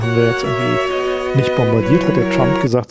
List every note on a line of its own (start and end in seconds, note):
0.00 0.89 A#3
0.00 1.78 F#4
0.00 1.32 C#5
0.00 0.44 F#5
0.44 0.88 E5
0.89 1.77 B3
0.89 1.77 D#5
1.33 2.21 B4
1.77 2.65 F#3
1.77 2.66 E4
1.77 2.67 C#5
2.23 2.67 A#4